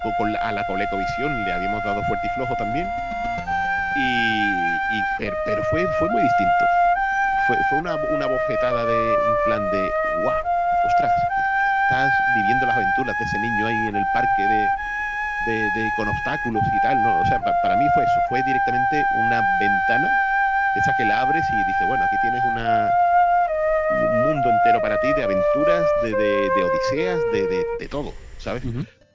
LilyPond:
\new Staff \with { instrumentName = "flute" } { \time 4/4 \tempo 4 = 69 f''1 | g''2 dis''4 f''4 | g''4 dis''4 d''4 dis''4 | f''4 g''2 gis''4 |
g''4 gis''2 g''4 | f''4 g''2.~ | g''2 f''4 dis''4 | f''8 dis''8 d''4 c''4 ais'4 | }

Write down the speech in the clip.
con a la ColecoVision le habíamos dado fuerte y flojo también. Y, pero, fue fue muy distinto. Fue, fue una, una, bofetada de en plan de wow ostras que estás viviendo las aventuras de ese niño ahí en el parque de de, con obstáculos y tal, ¿no? O sea, para mí fue eso, fue directamente una ventana de esas que la abres y dices, bueno, aquí tienes una un mundo entero para ti de aventuras, de, de, odiseas, de, de, todo, ¿sabes?